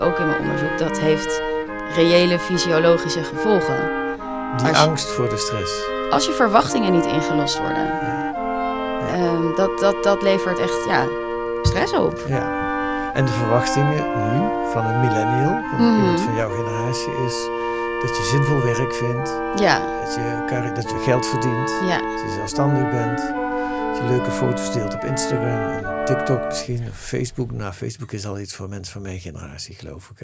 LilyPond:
<<
  \new Staff \with { instrumentName = "flute" } { \time 4/4 \tempo 4 = 72 ais'2 c''4 ais'4~ | ais'4 gis'4 dis''2 | f''4 g''4 f''8 dis''8 d''4~ | d''2~ d''8. g''4 gis''16~ |
gis''16 g''8 f''4 g''4 a''4 ais''16~ | ais''2. g''4~ | g''4 a''2 fis''4~ | fis''4 e''2 d''4 | }
  \new Staff \with { instrumentName = "oboe" } { \time 4/4 g'8 gis'8 ais'4 gis'2 | g'4 dis'4 c''2 | ais'2 c''4 ais'4~ | ais'2~ ais'8. d''4 c''16~ |
c''4~ c''16 ais'4. c''4 d''16~ | d''1~ | d''4 cis''2 a'4 | b'2 a'8 g'8 fis'4 | }
  \new Staff \with { instrumentName = "clarinet" } { \time 4/4 dis'2. f'4 | dis'8 cis'8 c'4 gis'2 | f'4 dis'8 d'8 c'4 f'4~ | f'2~ f'8. d'4 dis'16~ |
dis'8. f'4 dis'2 f'16~ | f'2. e'4 | d'4 e'2 d'4~ | d'2 cis'4 a4 | }
  \new Staff \with { instrumentName = "bassoon" } { \time 4/4 dis8 f8 g8 dis8 gis4 cis4 | dis4 gis2 c'4 | d'4 dis'4 a4 ais4~ | ais2~ ais8. b4 c'16~ |
c'8. d'4 dis'4 c'4 ais16~ | ais1~ | ais4 a2 d'8 cis'8 | b8 a8 g4 a4 d4 | }
>>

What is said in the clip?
ook in mijn onderzoek. Dat heeft reële fysiologische gevolgen. Die Als angst voor de stress. Als je verwachtingen niet ingelost worden, Ja. Ehm, dat, dat, dat levert echt ja, stress op. ja. En de verwachtingen nu van een millennial, van Mhm. iemand van jouw generatie, is dat je zinvol werk vindt. Ja, Dat je, dat je geld verdient. ja, Dat je zelfstandig bent. Je leuke foto's deelt op Instagram en TikTok misschien. Of Facebook. Nou, Facebook is al iets voor mensen van mijn generatie, geloof ik.